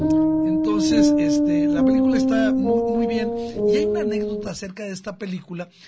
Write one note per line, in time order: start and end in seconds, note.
0.00 0.90 D#4
0.90 1.77 D4
1.77 2.64 C4
2.64 3.53 A#3
3.56 4.46 G#3